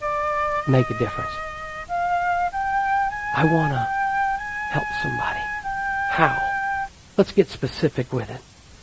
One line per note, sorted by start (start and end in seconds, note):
0.00 0.62 D5
0.62 1.87 D#5
1.88 2.50 F5
2.51 3.09 G5
3.09 3.72 G#5
3.74 4.37 G5
4.37 5.62 G#5
5.62 6.88 G5